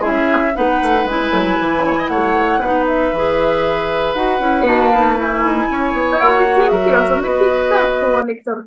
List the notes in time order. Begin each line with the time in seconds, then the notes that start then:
0.00 C#4 E4 G#4 E5
0.55 B3 D#4 B4 F#5
0.82 A3
1.04 G#3 E4 G#5
1.32 F#3
1.60 E3
1.85 C#5
1.98 D#5
2.07 A3 C#5 F#5
2.60 B3 D#4 B4
2.86 E5
3.12 E3 G#4
4.14 D#4 F#4 F#5
4.39 C#4 E4
4.65 D#4 F#4 A5
4.93 B3 D#4
5.16 E4 G#5
5.44 D#4
5.70 C#4 C#5
5.93 B3
6.18 A#3 F#4 F#5
6.69 F#3 A#4 E5
7.23 B3 B4 D#5